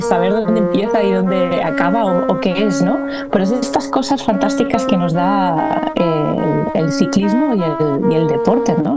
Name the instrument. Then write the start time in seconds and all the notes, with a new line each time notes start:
bassoon
0.00 A#3
0.43 F3
0.83 A#3
1.24 C4
1.63 C#4
2.05 C4
2.48 C#4
3.28 C#3
4.29 C#4
4.71 C4
5.12 C#4
5.55 D#4
5.96 E4
6.36 D#4
6.77 C#4
7.21 D#4
7.57 E4
8.01 A#3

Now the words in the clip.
saber dónde empieza y dónde acaba o, qué es, ¿no? Pero es estas cosas fantásticas que nos da eh, el, ciclismo y el, deporte, ¿no?